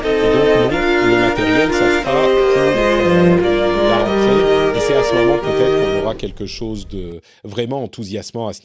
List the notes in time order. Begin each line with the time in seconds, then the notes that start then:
0.00 C4 D#4 A4 D#5
0.68 D4 F4 A#4 F5
1.35 D#4 G5
1.67 D4 F4 F5
2.03 C4 G4 C5 D#5
2.39 A#3
2.72 G#3 F4
3.04 F3
3.40 A#3 A#4 D5
3.73 G#3
4.05 G3 G4 D#5
4.42 D#3
4.73 A#3 G#4 D5
5.09 F4
5.41 D#3 G4 D#5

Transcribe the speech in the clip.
Et donc non, le matériel, ça sera pour euh, la rentrée. Et c'est à ce moment peut-être qu'on aura quelque chose de vraiment enthousiasmant à ce